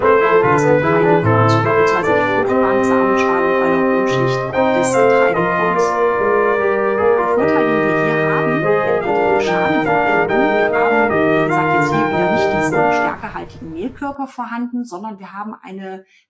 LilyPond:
<<
  \new Staff \with { instrumentName = "trumpet" } { \time 4/4 \tempo 4 = 146 c''4 b'2 a'4 | c''4 d''4 dis''2~ | dis''2. g''4 | f''4 dis''4 d''2~ |
d''2 dis''2~ | dis''2 f''4 g''4 | f''4 g''4 f''4 dis''4 | f''4 g''2 f''4 | }
  \new Staff \with { instrumentName = "horn" } { \time 4/4 b'8 a'4. gis'4 e'4 | a'4. g'2~ g'8~ | g'2. c''4~ | c''4 ais'8 a'8 ais'2~ |
ais'1~ | ais'4 c''4 ais'2~ | ais'1~ | ais'2.~ ais'8 gis'8 | }
  \new Staff \with { instrumentName = "trombone" } { \time 4/4 c'8 e'8 f'8 b8 e'8 d'8 c'4 | e'4 d'4 c'2~ | c'2. dis'4 | c'4 f'2. |
g'4 gis'8 f'8 g'2~ | g'4 gis'4 d'4 dis'4 | d'4 dis'4. d'8 g'4 | f'4. dis'4. d'4 | }
  \new Staff \with { instrumentName = "tuba" } { \time 4/4 a4 d4 e4 a,4 | a4 b4 c'2~ | c'2 c4 c'4 | a4 f4 ais4 gis4 |
g4 ais4 dis2~ | dis4 gis8 ais8 gis8 g8 f8 dis8 | ais8 gis8 g8 gis8 ais4 dis4~ | dis8 d8 dis8 f8 g8 dis8 ais4 | }
>>